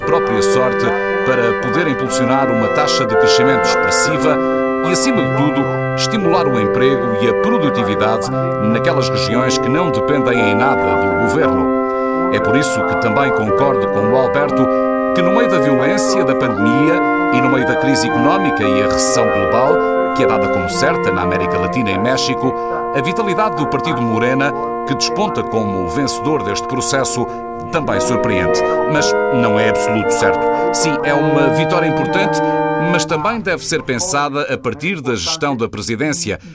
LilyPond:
<<
  \new Staff \with { instrumentName = "trumpet" } { \time 4/4 \tempo 4 = 58 d''2 e''4 f''4 | e''2 d''2 | e''2 f''4 e''4 | f''4 d''4 dis''2 |
f''4 g''4 dis''4 f''4~ | f''8 dis''8 d''2.~ | d''2. dis''4 | f''2 g''2 | }
  \new Staff \with { instrumentName = "horn" } { \time 4/4 b'2 c''2~ | c''2 b'2 | c''4 g'2. | a'4 b'4 c''2 |
ais'2 c''2 | ais'8 a'8 ais'2.~ | ais'2. fis'4 | b'4 ais'2. | }
  \new Staff \with { instrumentName = "trombone" } { \time 4/4 g'2. a'4 | g'1~ | g'4 c'4 d'4 c'4~ | c'4 g'2 gis'8 g'8 |
f'4 dis'8 f'8 g'4 c'4 | f'1~ | f'2. dis'4~ | dis'4 d'4 dis'4 d'4 | }
  \new Staff \with { instrumentName = "tuba" } { \time 4/4 g2 c'8 b8 a8 b8 | c'4 c4 g2 | c4 c'4 b4 c'4 | a4 g4 c'2 |
d'4 dis'8 d'8 c'8 ais8 a8 g8 | f4 ais2.~ | ais2. b8 ais8 | gis4 ais4 dis2 | }
>>